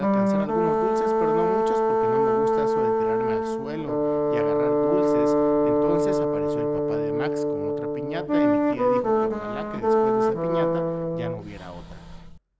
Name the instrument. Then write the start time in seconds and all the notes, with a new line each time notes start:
bassoon
0.00 G3
0.46 A3
3.85 D3
8.27 D4
8.76 B3
9.03 A3
9.29 G#3
9.80 A3
10.33 E3